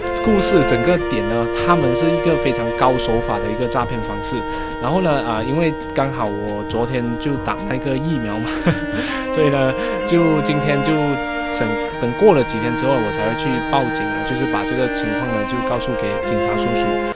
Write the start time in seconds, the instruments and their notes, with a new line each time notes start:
0.00 cello A3, viola F4, violin C5 F5
0.97 cello A#3, violin A#4 D5
3.80 cello D#3, viola D#4, violin G5
8.10 cello D#4
8.58 cello D4
9.06 cello C4, violin C5
9.52 cello A#3
9.99 cello G#3, violin F5
10.94 cello A#3, viola D4, violin A#4
11.91 cello D#3, viola D#4, violin G5
14.32 cello D#4
14.78 cello D4
15.24 cello C4, violin C5
15.75 cello A#3
16.21 cello G#3, viola F4, violin F5